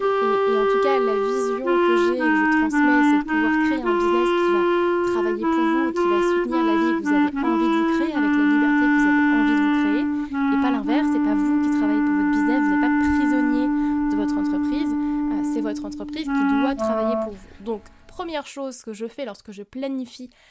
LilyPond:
\new Staff \with { instrumentName = "clarinet" } { \time 4/4 \tempo 4 = 111 g'2. f'4 | dis'4 d'4 dis'4 f'4~ | f'2 e'4 f'4 | e'4 d'8 cis'16 e'4~ e'16 d'4~ |
d'2. cis'4 | d'1~ | d'1~ | d'2 cis'4 a4 | }